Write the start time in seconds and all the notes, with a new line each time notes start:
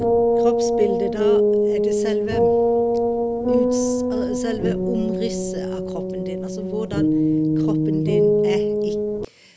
0.00 A#3
1.15 G#3
2.31 A#3
3.44 B3
4.61 F#3
6.92 D#3
8.06 G#3